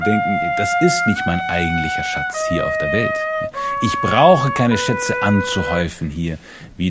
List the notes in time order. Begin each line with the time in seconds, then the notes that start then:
0.00 F5
1.15 F#5
2.33 D#5
3.53 C#5
4.70 B4